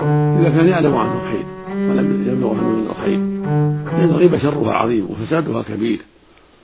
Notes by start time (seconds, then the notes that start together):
0.00 D3
0.89 F#3
1.70 G3
2.56 F#3
3.02 G3
3.45 D3
3.90 E3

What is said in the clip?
إذا كان يعلم عنه الخير ولم يبلغ عنه إلا الخير لأن الغيبة شرها عظيم وفسادها كبير.